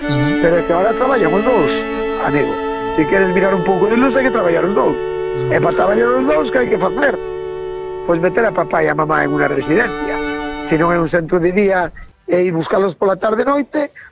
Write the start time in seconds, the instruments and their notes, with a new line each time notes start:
0.00 viola D4, cello D4, violin A4 F#5
0.50 cello A3, viola C#4, violin E5
3.02 cello D3, viola F#4, violin D5
9.10 violin F#4
9.57 viola D4, violin A4 F#5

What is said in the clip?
Ujú. Pero é que ahora traballan os dous, amigo. Se queres mirar un pouco de luz, hai que traballar os dous. E para traballar os dous, que hai que facer? Pois meter a papá e a mamá en unha residencia. Se non é un centro de día e ir buscalos pola tarde e noite,